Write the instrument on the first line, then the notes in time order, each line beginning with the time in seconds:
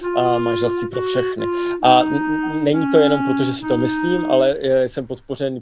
clarinet
0.00 F4
0.90 F#4
1.35 F4
1.79 D#4
2.68 C#4
3.59 D#4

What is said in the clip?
uh, manželství pro všechny. A není to jenom proto, že si to myslím, ale jsem podpořen